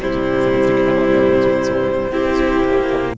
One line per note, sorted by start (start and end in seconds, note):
0.00 2.11 C3
0.00 2.11 G3
0.00 2.11 E4
0.00 3.14 C5
2.11 2.63 C4
2.11 3.14 E4
2.11 3.14 G4
2.64 3.14 A#3